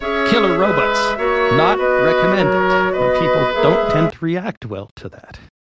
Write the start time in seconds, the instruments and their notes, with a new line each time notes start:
0.00 bassoon C#4, clarinet G#4, oboe C#5, flute E5
0.60 bassoon G#3, oboe B4
1.17 bassoon A#3, clarinet F#4, oboe C#5
1.78 bassoon B3, oboe B4, flute D#5
2.36 bassoon F#3, oboe A#4, flute C#5
2.92 bassoon B3, oboe B4, flute D#5
3.52 bassoon A#3, clarinet G#4, flute E5
3.82 bassoon G#3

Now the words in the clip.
killer robots, not recommended. Uh, people don't tend to react well to that.